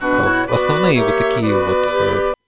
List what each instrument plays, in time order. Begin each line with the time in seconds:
0.00 bassoon B2, clarinet D4, oboe F#4, flute B4
0.23 clarinet E4, flute C#5
0.46 bassoon B3, clarinet F#4, oboe B4, flute D5
0.94 bassoon A#3, clarinet G4, oboe C#5, flute E5
1.41 bassoon B3, clarinet F#4, oboe B4, flute D5
1.90 clarinet G4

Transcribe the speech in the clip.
Основные вот такие вот